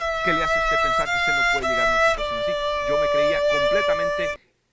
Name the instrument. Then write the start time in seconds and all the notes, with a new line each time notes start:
violin
0.00 E5
1.05 F5
1.62 E5
2.17 D5